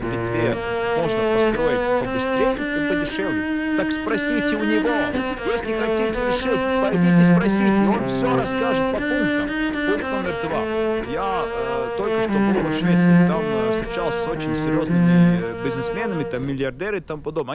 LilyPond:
\new Staff \with { instrumentName = "cello" } { \time 4/4 \tempo 4 = 117 ais,4 ais4 a4 b4 | c'4 d'4 dis'2 | d'4 dis'8 d'8 c'8 ais8 a4 | b8 c'4 f4 g4 c8~ |
c8 c'4 d'4 dis'8 d'8 c'8 | ais8 a4 ais2 a8 | g8 dis8 f4 a4 ais4 | dis4 f4 ais2 | }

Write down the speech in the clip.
в Литве можно построить побыстрее и подешевле. Так спросите у него. Если хотите решить, пойдите спросите, и он все расскажет по пунктам. Пункт номер два. Я э, только что был в Швеции. Там э, встречался с очень серьезными э, бизнесменами, там миллиардеры и тому подобное.